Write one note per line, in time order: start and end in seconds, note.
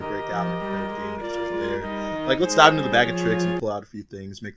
0.00 0.30 D#3
0.00 1.20 G4
0.00 2.40 A#4
0.00 1.20 D#5
0.31 0.60 F3
0.60 0.89 G3
0.89 1.20 G#3
1.20 1.51 A#3
1.20 1.81 F4
1.20 1.81 D5
1.51 1.81 G#3
1.81 2.11 G3
1.81 3.01 D#4
1.81 2.40 D#5
2.11 2.40 D#3
2.40 2.70 G#3
2.40 3.60 G#4
2.40 3.01 C5
2.74 3.04 G3
3.01 3.60 F3
3.01 3.60 F4
3.01 3.60 C#5